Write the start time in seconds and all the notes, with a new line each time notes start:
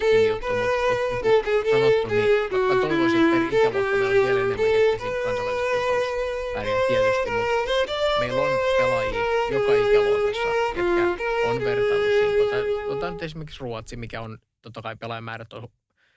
0.00 A4
0.41 B4
1.22 A4
1.44 G#4
1.64 A4
2.09 G#4
2.50 F#4
2.89 E4
3.51 A4
3.72 G4
4.57 A4
4.98 B4
6.63 C5
7.25 A#4
7.66 C5
7.87 D5
8.29 C5
9.12 A#4
9.51 G#4
10.33 A#4
10.75 F4
11.18 A#4
11.59 G#4